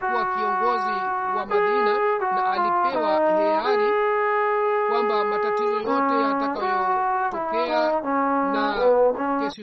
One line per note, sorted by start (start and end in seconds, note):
0.01 1.47 F#4
1.50 2.20 G#4
2.20 2.56 F#4
2.56 2.92 F4
2.94 3.64 D#4
3.64 5.84 G#4
5.86 6.59 C#4
6.60 7.32 F#4
7.32 7.67 E4
7.67 8.03 D#4
8.03 8.76 C#4
8.77 9.14 B3
9.17 9.53 C#4